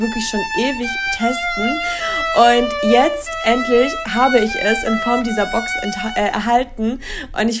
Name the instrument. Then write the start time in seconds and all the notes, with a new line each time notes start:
violin
0.00 A5
0.82 G5
1.19 F5
2.00 E5
2.40 D5
3.25 E5
4.08 F#5
4.47 G5
4.85 E5
5.24 F#5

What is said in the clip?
wirklich schon ewig testen. Und jetzt endlich habe ich es in Form dieser Box äh, erhalten. Und ich